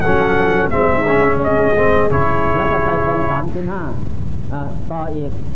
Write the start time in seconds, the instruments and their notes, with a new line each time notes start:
0.00 tuba F#3, trombone C#4, horn A4, trumpet F#5
0.70 tuba G#3, trombone C4, horn G#4, trumpet E5
1.06 trombone C#4
1.43 trumpet D#5
1.75 trombone C4
2.10 tuba C#3, trombone E4, trumpet C#5